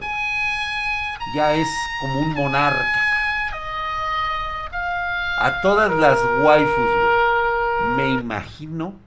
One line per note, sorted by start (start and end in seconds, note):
0.01 1.18 G#5
1.20 2.36 A#5
2.36 3.51 G#5
3.51 4.69 D#5
4.72 5.88 F5
5.88 8.21 A#4